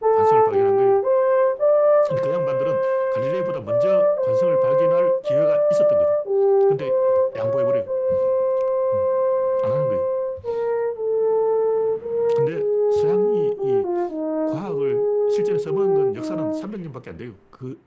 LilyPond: \new Staff \with { instrumentName = "horn" } { \time 4/4 \tempo 4 = 115 a'4 g'4 c''4 d''4 | c''2. d''4 | c''2 d''2 | g'4 c''4 cis''4 c''4~ |
c''1 | ais'4 a'2 ais'4 | gis'2 g'8 f'8 dis'4 | gis'2 g'4 dis'4 | }